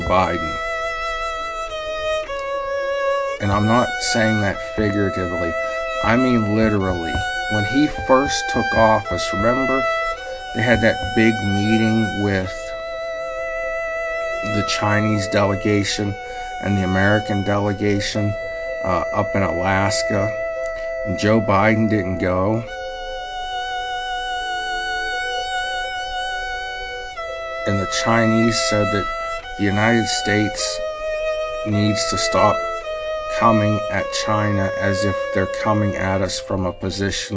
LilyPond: \new Staff \with { instrumentName = "violin" } { \time 4/4 \tempo 4 = 53 e''4. dis''8 cis''4 fis''4 | e''2 fis''4 g''4 | e''4 fis''2 e''4~ | e''2 fis''2 |
e''1 | fis''1 | e''2 fis''4 dis''4 | e''4 dis''4 cis''2 | }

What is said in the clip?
Biden. And I'm not saying that figuratively, I mean literally. When he first took office, remember, they had that big meeting with the Chinese delegation, and the American delegation uh, up in Alaska. And Joe Biden didn't go. And the Chinese said that the United States needs to stop coming at China as if they're coming at us from a position